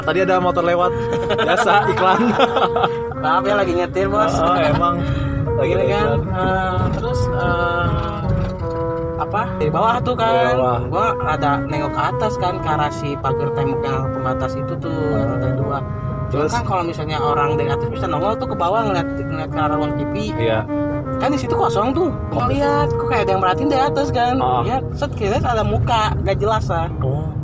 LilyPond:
\new Staff \with { instrumentName = "bassoon" } { \time 4/4 \tempo 4 = 77 cis'4 ais4 a4 ais4 | c'4 cis'2 ais4 | fis4 b4 gis8 fis8 e4 | fis4 b,4 b8 cis'8 dis'8 b8 |
e'4 ais4 c'4 cis'4 | gis2 ais4 c'4 | cis'4 d'4 dis'8 d'8 c'8 ais8 | gis4 ais4 dis2 | }